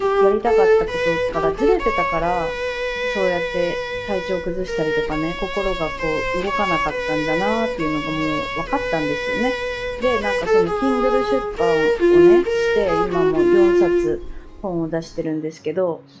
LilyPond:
\new Staff \with { instrumentName = "viola" } { \time 4/4 \tempo 4 = 135 g'4 a'4 b'4 g'8 a'8 | cis''4 b'2.~ | b'2~ b'8 ais'4 cis''8~ | cis''4. c''4 cis''4 b'8~ |
b'4. cis''2 b'8~ | b'2~ b'8 cis''8 b'8 a'8 | gis'2 ais'4 f'4 | ais'4 gis'8 fis'8 f'2 | }